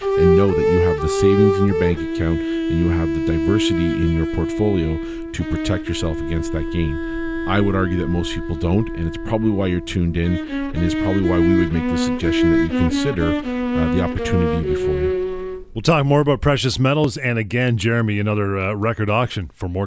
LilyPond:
\new Staff \with { instrumentName = "viola" } { \time 4/4 \tempo 4 = 123 g'4 a'4 g'4. a'8 | e'1~ | e'2. dis'4 | e'1~ |
e'1~ | e'4 dis'8 cis'8 dis'4 e'4 | b4 e'4 b8 cis'8 d'8 b8~ | b4 ais4 fis2 | }